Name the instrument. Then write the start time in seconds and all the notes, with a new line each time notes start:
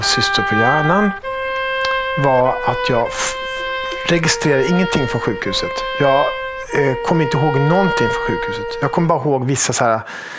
oboe
0.00 G4
1.23 C5
2.44 B4
3.04 C5
4.22 A#4
5.44 C5
6.68 A#4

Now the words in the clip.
cystor på hjärnan var att jag registrerade ingenting från sjukhuset. Jag eh, kom inte ihåg någonting från sjukhuset. Jag kom bara ihåg vissa så här